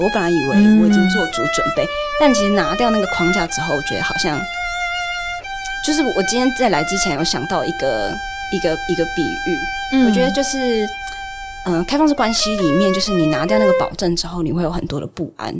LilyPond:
\new Staff \with { instrumentName = "violin" } { \time 4/4 \tempo 4 = 138 gis''2 fis''4 e''4 | d''2 dis''4 f''4 | g''2 f''2~ | f''8 g''2. f''8~ |
f''8 g''2.~ g''8~ | g''1~ | g''1 | f''8 dis''8 cis''4 dis''4 c''4 | }